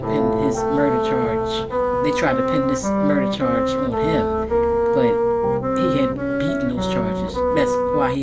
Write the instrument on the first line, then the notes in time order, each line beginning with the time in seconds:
bassoon
0.02 A2
0.55 A3
1.69 B3
2.24 C4
2.81 G3
3.38 C4
3.90 A3
4.49 A#3
5.61 C4
6.15 C#4
6.75 F#3
7.33 B3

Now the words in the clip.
pin his murder charge, they tried to pin this murder charge on him, but he had beaten those charges. That's why he